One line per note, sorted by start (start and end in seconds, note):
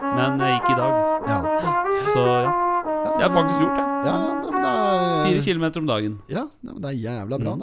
0.00 0.39 C#4
0.39 0.60 F#4
0.62 0.80 F4
0.80 1.21 D#4
1.24 1.42 C#4
1.42 1.63 D#4
1.64 1.84 F4
1.84 2.04 G4
2.04 2.24 G#4
2.24 2.44 F#4
2.44 2.84 F4
2.84 3.24 D#4
3.24 4.48 C#4
4.52 5.34 F#4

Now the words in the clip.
Men jeg gikk i dag. Ja. Så ja. ja Jeg har faktisk gjort det. Ja, ja, nei, men det er Fire kilometer om dagen. Ja, nei, men det er jævla bra, Mm.